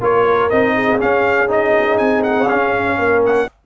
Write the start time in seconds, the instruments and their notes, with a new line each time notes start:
0.00 tuba A#3, trombone F4, horn A#4, trumpet C#5
0.49 tuba C4, trombone D#4, trumpet D#5
0.74 horn G#4
0.98 trombone C#4, tuba C#4, trumpet F5
1.47 trombone D#4, trumpet D#5
1.97 tuba C4, trumpet G#5
2.23 trumpet F#5
2.48 trombone C#4, tuba C#4, trumpet F5
2.98 tuba A#3, horn A#4
3.25 trumpet F#5